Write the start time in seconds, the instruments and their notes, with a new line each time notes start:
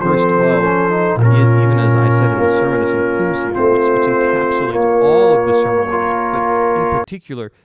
0.00 tuba F3, trombone C4, horn A4, trumpet C5
0.61 trombone C#4
0.89 trombone D#4
1.15 tuba A#2
1.22 trombone C#4, horn F4, trumpet A#4
2.37 tuba A#3
3.52 tuba A3, trombone C4, trumpet C5
4.69 trombone A#3, tuba A#3, trumpet C#5
5.90 trombone F4, horn A#4